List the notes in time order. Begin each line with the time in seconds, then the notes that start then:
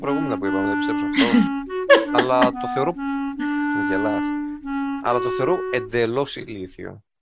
0.00 C#4
0.40 D4
1.24 C#4
1.66 F#4
1.87 E4
2.04 D4
2.29 C#4
2.51 B3
2.93 C#4
3.35 D4
4.61 C#4
5.04 F#4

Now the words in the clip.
προηγούμενα που είπαμε, δεν πιστέψω αυτό. αλλά το θεωρώ... Γελάς. Αλλά το θεωρώ εντελώς ηλίθιο.